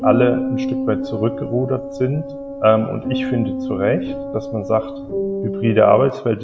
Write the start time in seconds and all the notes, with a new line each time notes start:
0.00 C4
0.99 C#4
3.04 C4
4.06 C#4
5.10 G3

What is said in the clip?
alle ein Stück weit zurückgerudert sind und ich finde zu Recht, dass man sagt, hybride Arbeitswelt